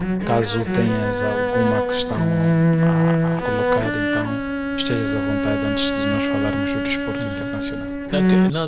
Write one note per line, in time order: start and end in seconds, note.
0.00 0.21 F#3
0.22 0.43 G#3
0.44 0.65 A#3
0.66 0.86 F#3
0.86 2.14 B3
2.16 3.39 E3
3.39 3.82 B3
3.83 4.25 D4
4.25 8.08 C#4
8.11 8.50 F#3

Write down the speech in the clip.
Caso tenhas alguma questão a, a colocar, então estejas à vontade antes de nós falarmos do desporto internacional. Ok, não,